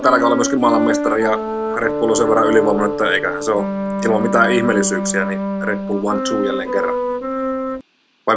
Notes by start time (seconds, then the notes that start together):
0.00 C#4
0.60 D4
1.19 A3
1.80 D3
3.55 G3
6.07 C4
6.64 B3
7.20 C4